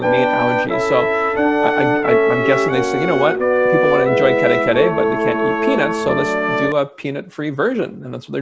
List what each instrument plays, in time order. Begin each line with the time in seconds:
0.00 tuba B3, trombone D4, horn B4, trumpet G5
0.67 tuba C#4, trombone E4, horn A4, trumpet E5
1.34 trombone D4, tuba D4, trumpet F#5
2.02 tuba A3, trombone C#4, trumpet E5
2.40 horn G4
2.69 tuba A#3, horn F#4, trumpet F#5
3.36 trombone B3, tuba B3, trumpet D5
4.05 tuba G#3, horn E4, trumpet E5
4.69 trombone A3, tuba A3, trumpet C#5
6.07 tuba F#3, horn D4, trumpet D5